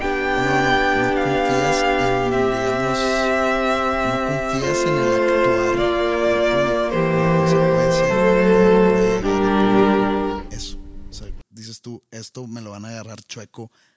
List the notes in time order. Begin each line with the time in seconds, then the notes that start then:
0.00 B3 D4 G4 G5
1.16 F5
2.31 C4 E5
4.61 A3 F4 C5
5.76 A#3 D5
6.90 E3 G4 C5
8.08 F#3 A3 A4
9.22 G3 D4 G4 A#4